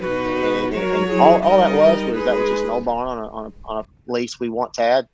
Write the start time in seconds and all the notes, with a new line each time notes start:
0.00 B2 D#4 F#4 B4
0.71 F#3 F#4 A#4 C#5
1.07 E4 G#4
1.41 G3 D#4 A#4 D#5
2.12 G#3 G#4 B4